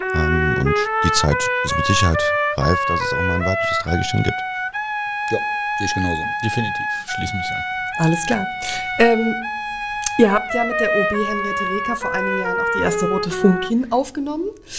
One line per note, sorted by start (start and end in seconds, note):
0.00 0.64 F#4
0.64 0.85 G#4
0.85 1.27 A4
1.30 1.68 B4
1.68 2.10 C#5
2.13 2.56 D5
2.59 3.00 C#5
3.00 3.40 B4
3.40 3.82 E5
3.86 4.72 F#5
4.72 7.07 G#5
7.07 7.92 F#5
7.92 8.35 G#5
8.35 9.42 F#5
9.42 10.28 G#5
10.30 10.49 F#5
10.49 10.70 E5
10.70 11.13 D#5
11.13 11.99 C#5
12.01 12.44 B4
12.44 12.85 A#4
12.85 13.28 G#4
13.30 13.73 F#4